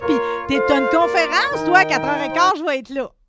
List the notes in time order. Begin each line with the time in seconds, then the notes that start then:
0.00 A#3 F4 A#4 C#5
0.51 A3 C5 F5
1.00 A#3 A#4 D5
1.51 D#3 D#4 G5
2.02 D#4
2.29 C5